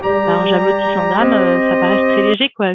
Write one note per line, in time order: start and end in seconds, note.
0.00 1.19 G3
0.00 2.34 G4
0.00 1.19 D5
0.00 1.19 A#5
1.19 2.34 C4
1.19 2.34 C5
1.19 2.34 D#5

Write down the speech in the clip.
ben, un javelot de 600 grammes, ça paraisse très léger quoi.